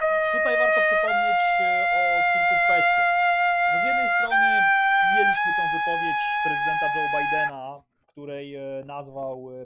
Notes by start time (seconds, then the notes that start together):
0.00 D#5
1.07 F5
4.30 G5
5.35 G#5